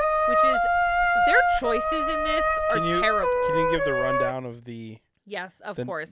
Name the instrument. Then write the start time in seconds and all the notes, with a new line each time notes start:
flute
0.00 D#5
0.53 F5
1.62 D#5
3.22 B4
3.77 C#5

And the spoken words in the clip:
which is their choices in this are Can you- terrible. Can you give the rundown of the yes, of the, course.